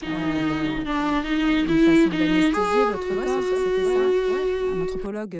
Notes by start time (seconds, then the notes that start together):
0.02 D#4
0.85 D4
1.24 D#4
1.67 E4
2.11 D#4
2.53 G#4
2.93 F#4